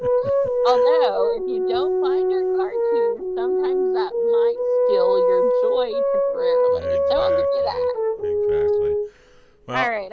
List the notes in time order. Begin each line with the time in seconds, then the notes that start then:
0.00 B4
0.22 C#5
0.45 B4
1.14 A#4
1.36 F#4
2.71 A#4
3.19 F#4
4.10 A#4
4.55 B4
5.89 C#5
6.34 B4
6.80 C#5
7.73 B4
7.94 A4
8.19 G#4